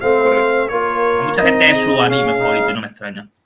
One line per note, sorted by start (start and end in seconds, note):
0.00 0.70 A3
0.00 0.70 C4
0.00 0.70 C5
0.00 0.68 F5
0.68 1.39 A#3
0.68 1.36 F4
0.68 1.72 A#4
0.68 1.37 C#5
1.36 2.08 C4
1.36 2.05 D#4
1.36 2.07 D#5
1.72 2.75 G#4
2.08 2.75 C#4
2.08 2.39 C#4
2.08 2.75 F5
2.39 2.73 D#4